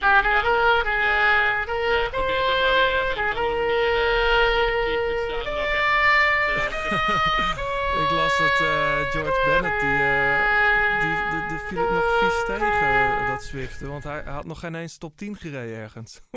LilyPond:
\new Staff \with { instrumentName = "oboe" } { \time 4/4 \tempo 4 = 143 g'8 gis'8 ais'4 gis'2 | ais'4 c''2~ c''8 gis'8 | ais'1~ | ais'4 d''2. |
dis''2 cis''2~ | cis''2 c''4 gis'4~ | gis'1 | ais'2 gis'2 | }